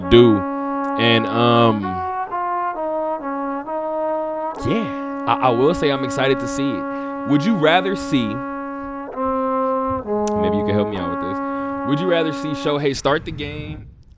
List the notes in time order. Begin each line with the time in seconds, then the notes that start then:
0.00 C#4
1.81 F#4
2.30 F4
2.75 D#4
3.20 C#4
3.65 D#4
4.57 C#4
9.13 C4
10.03 G#3
10.97 C#4